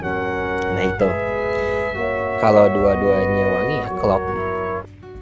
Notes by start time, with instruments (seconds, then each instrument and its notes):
0.00 tuba F#3, trombone C#4, horn A#4, trumpet F#5
0.98 tuba G#3, trombone G#4, horn B4, trumpet E5
1.94 tuba A#3, trombone F#4, horn C#5
2.87 tuba B3, horn B4, trumpet D#5
3.85 tuba F#3, horn A#4, trumpet C#5
4.36 trombone E4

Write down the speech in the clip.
Nah itu. Kalau dua-duanya wangi ya klop.